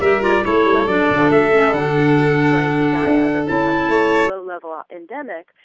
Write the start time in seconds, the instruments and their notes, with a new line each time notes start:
0.00 tuba G3, clarinet G4, violin A#4, trumpet E5
0.21 clarinet F4, trumpet D5
0.43 tuba A3, clarinet E4, violin A4, trumpet C#5
0.65 tuba G3
0.87 tuba F#3, clarinet D4, trumpet D5
1.10 tuba D3
1.29 tuba A3, trumpet E5
1.51 clarinet C#4
1.72 tuba D3, clarinet D4, trumpet F#5
3.05 tuba D4
3.46 tuba C#4, clarinet E4, trumpet A5
3.88 tuba A3, violin C#5